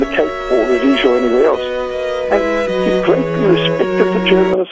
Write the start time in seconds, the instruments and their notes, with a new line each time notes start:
0.00 cello A#3, viola C#4, violin C#5 E5
0.22 viola F#4
1.52 cello B3, violin B4 D#5
1.90 cello A#3
2.28 cello G#3, viola E4, violin E5
2.65 cello F#3, viola F#4, violin D#5
3.04 cello E3, viola G#4, violin C#5
3.78 cello F#3, viola F#4, violin A#4
4.21 viola E4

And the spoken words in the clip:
the Cape or Rhodesia or anywhere else. And he greatly respected the Germans.